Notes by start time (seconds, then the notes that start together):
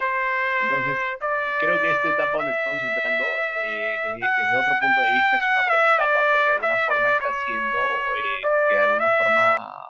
0.00 C5
1.20 D5
2.38 E5
4.21 F#5
4.81 G5
5.41 F#5
5.69 E5
5.98 D5
6.62 E5
6.89 D5
7.20 C#5
8.43 D5
8.99 E5